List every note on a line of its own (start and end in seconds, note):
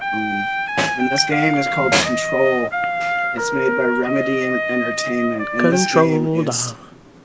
0.00 0.67 G5
0.67 0.99 G#5
0.99 1.31 G5
1.31 1.98 F5
2.02 2.70 D#5
2.71 3.37 F5
3.37 4.03 A#4
4.03 5.38 D#5
5.38 5.71 D5
5.71 6.05 G5